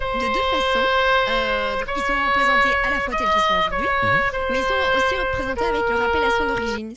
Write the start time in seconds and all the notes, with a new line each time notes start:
0.00 C5
1.86 C#5
3.11 D#5
3.70 C#5
4.32 C5
5.56 A#4